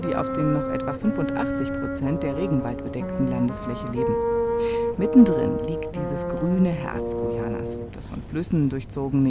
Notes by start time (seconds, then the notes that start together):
0.00 C4
1.01 C#4
2.02 C#3
2.98 F#3
3.46 G#3
3.94 A#3
4.97 D#3
5.92 F3
6.90 A#2